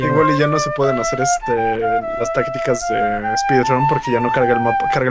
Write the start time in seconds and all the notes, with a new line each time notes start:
0.00 C5
0.39 D5
0.80 E5
1.19 F5
1.41 A5
1.56 G5
1.81 F5
2.01 E5
2.80 F5
3.22 G5
3.61 A5
4.03 A#5
4.19 A5
4.39 G5